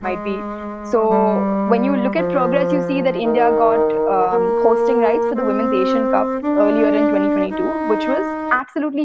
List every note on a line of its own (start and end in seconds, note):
0.01 1.09 G#3
1.09 2.15 G3
2.15 3.22 F3
3.22 4.29 D#3
4.30 5.34 A#3
5.34 6.41 C4
6.41 7.48 D4
7.49 8.56 D#4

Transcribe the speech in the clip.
might be. So when you look at progress, you see that India got um, hosting rights for the Women's Asian Cup earlier in 2022, which was absolutely